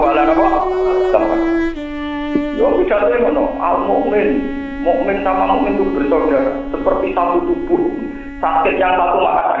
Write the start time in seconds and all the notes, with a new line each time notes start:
0.02 E4
0.60 F#4
1.17 E4
1.74 D4
2.95 C#4